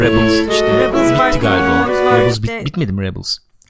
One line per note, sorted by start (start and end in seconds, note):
0.00 0.46 A3
0.00 0.47 E4
0.00 0.96 A4
0.00 0.46 C#5
0.46 0.68 G#3
0.46 0.93 F#4
0.46 0.92 D#5
0.68 0.91 F#3
0.92 1.40 G#3
0.92 1.16 E4
0.92 1.42 B4
0.92 1.39 E5
1.17 1.39 D#4
1.39 1.87 A#3
1.39 1.85 C#4
1.39 1.87 C#5
1.39 1.86 F#5
1.85 2.34 B3
1.85 2.32 F#4
1.85 2.34 B4
1.85 2.33 D5